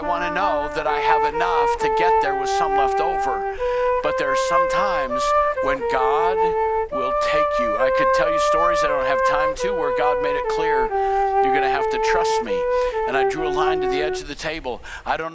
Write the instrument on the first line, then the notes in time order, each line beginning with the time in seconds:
flute
0.01 D4
0.86 A4
1.32 A#4
1.79 A4
2.23 G4
3.57 B4
4.02 C5
5.09 D5
5.55 C5
5.79 A#4
5.98 A4
6.90 D5
7.78 C5
8.23 D5
8.87 C5
9.58 B4
10.44 A4
10.89 G4
11.77 A4
12.46 B4
12.92 A4
13.11 G4
13.34 F#4